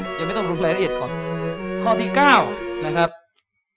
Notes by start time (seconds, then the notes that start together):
0.00 A#3 F#4 C#5 E5
0.54 B3 B4 D#5
1.05 E3 G#4 C#5
1.55 F#3 F#4 A#4
2.32 G#3
2.58 A#3 F4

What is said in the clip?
ยังไม่ต้องลงรายละเอียดก่อนข้อที่เก้านะครับ